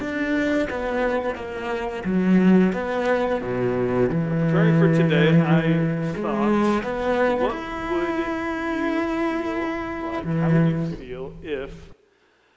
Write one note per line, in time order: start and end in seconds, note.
0.00 0.68 D4
0.70 1.35 B3
1.35 2.03 A#3
2.04 2.72 F#3
2.72 3.41 B3
3.41 4.09 B2
4.09 6.14 E3
6.15 6.83 G#3
6.83 7.49 B3
7.49 10.22 E4
10.24 10.92 E3